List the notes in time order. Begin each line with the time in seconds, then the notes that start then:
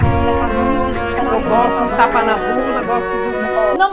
0.00 A#3 C#4 F4 A#4
0.46 A3 C4 C5
0.93 A#3 C#5
1.20 C#4
1.42 F#3 A#4 D#5
1.88 G#3 B3 G#4 E5
2.13 A#3 C#4
2.34 B3 D#4 F#4 D#5
2.58 E4 G#4
2.81 F#3 F#4 A#4 C#5
3.30 B3 B4 D#5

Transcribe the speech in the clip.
bunda. Acabamos de descobrir. Eu gosto de tapa na bunda, gosto de. Né? Não,